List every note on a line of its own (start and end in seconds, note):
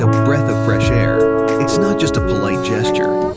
0.00 1.11 A2
0.00 2.81 C#4
0.00 2.22 E4
0.00 3.34 A4
1.11 1.67 A3
1.69 2.22 G#3
2.22 3.33 F#3
2.22 3.34 F#4
2.81 3.34 D4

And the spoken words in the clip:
a breath of fresh air. It's not just a polite gesture,